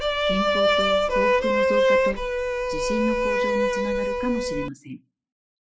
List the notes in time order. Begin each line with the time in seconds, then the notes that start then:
0.00 D5
1.08 B4
1.41 C5
2.16 B4